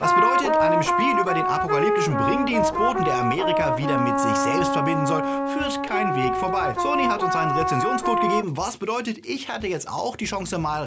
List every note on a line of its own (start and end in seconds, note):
0.02 0.44 F4
0.46 0.86 D#4
0.86 1.26 F4
1.26 1.68 F#4
1.68 2.10 G#4
2.10 2.52 C#4
2.52 2.73 D#4
2.73 2.94 F4
2.94 3.36 F#4
3.41 3.80 D#4
3.80 5.91 C#4
5.91 6.75 F#4
6.75 7.18 F4
7.20 8.02 F#4
8.02 8.44 F4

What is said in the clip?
Was bedeutet, einem Spiel über den apokalyptischen Bringdienstboten, der Amerika wieder mit sich selbst verbinden soll, führt kein Weg vorbei. Sony hat uns einen Rezensionscode gegeben, was bedeutet, ich hatte jetzt auch die Chance mal